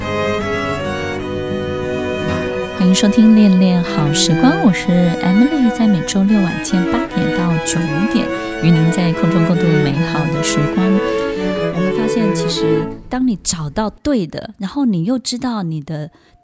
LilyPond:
<<
  \new Staff \with { instrumentName = "violin" } { \time 4/4 \tempo 4 = 148 dis''4 e''4 fis''4 dis''4~ | dis''1~ | dis''4. e''8 fis''8 g''4 fis''8~ | fis''2.~ fis''8 gis''8~ |
gis''8 fis''8 e''8 fis''4 gis''4.~ | gis''8 fis''2 e''4 fis''8~ | fis''8 gis''4 e''4 cis''4. | d''4 cis''8 b'4. a'4 | }
  \new Staff \with { instrumentName = "violin" } { \time 4/4 c''4 cis''2 b'4~ | b'1~ | b'1~ | b'1~ |
b'8 ais'4 b'2 cis''8~ | cis''4. b'2 a'8~ | a'8 b'2 a'4.~ | a'8 gis'8 a'4. gis'8 e'4 | }
  \new Staff \with { instrumentName = "viola" } { \time 4/4 gis'2 fis'2~ | fis'1~ | fis'4. e'2 dis'8~ | dis'2.~ dis'8 e'8 |
dis'8 e'4 dis'4 e'4.~ | e'4. dis'4 e'4 dis'8~ | dis'8 e'2.~ e'8 | d'8 e'8 fis'4 e'8. d'16 cis'4 | }
  \new Staff \with { instrumentName = "cello" } { \time 4/4 gis4 cis'4 ais4 b4~ | b1~ | b4. g8 fis8 e4 b8~ | b2.~ b8 e'8 |
dis'8 cis'4 b4 e'8 dis'8 cis'8 | b8 a2 gis4 fis8~ | fis8 e4 gis4 a8 b8 cis'8 | fis8 e8 d4 e4 a,4 | }
>>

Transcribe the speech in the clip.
欢迎收听《恋恋好时光》，我是 Emily，在每周六晚间八点到九点，与您在空中共度美好的时光。我们发现，其实当你找到对的，然后你又知道你的